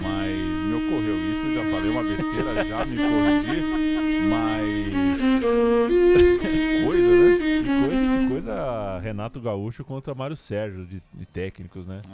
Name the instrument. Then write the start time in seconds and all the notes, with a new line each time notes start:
viola
0.00 D#4
2.96 D4
3.43 D#4
4.92 C#4
5.19 C4
5.42 A#3
5.89 F4
6.40 D#4
6.91 F4
7.39 D#4
7.65 C#4
7.89 C4